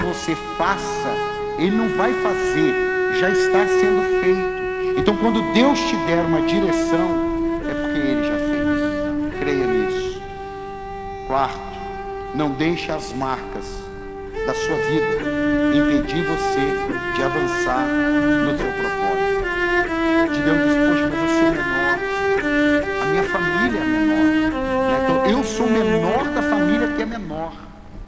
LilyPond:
\new Staff \with { instrumentName = "cello" } { \time 4/4 \tempo 4 = 71 gis'2 fis'2~ | fis'2 e'2~ | e'4 d'2 fis'4 | g'1~ |
g'4 a'4 d'4 g'4 | f'4 d'4 g'4 f'8 e'8 | d'4 e'8 f'8 g'8 d'8 g'8 f'8 | dis'4 c'4 a4 d'4 | }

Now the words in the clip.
você faça, Ele não vai fazer, já está sendo feito. Então, quando Deus te der uma direção, é porque Ele já fez. Creia nisso. Quarto, não deixe as marcas da sua vida impedir você de avançar no seu propósito. Gideão disse: Poxa, mas eu sou menor. A minha família é menor. Né? Então, eu sou o menor da família que é menor.